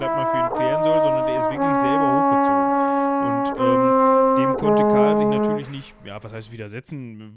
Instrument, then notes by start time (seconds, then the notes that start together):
trombone
0.00 E4
0.54 D#4
1.54 C#4
3.56 C4
4.59 G#3